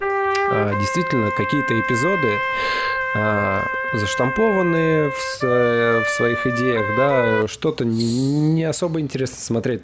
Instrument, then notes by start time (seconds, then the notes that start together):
trumpet
0.00 G4
0.71 C5
5.40 D5
6.75 C5
7.09 B4